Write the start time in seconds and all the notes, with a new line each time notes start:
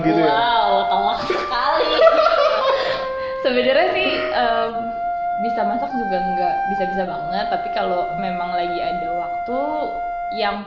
0.00 F5
1.17 D5
2.36 C5
3.51 D#5
4.71 F5
5.88 G5
7.05 F5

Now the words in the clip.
gitu wow, ya? Wow, telak sekali. Sebenarnya sih um, bisa masak juga nggak bisa-bisa banget tapi kalau memang lagi ada waktu yang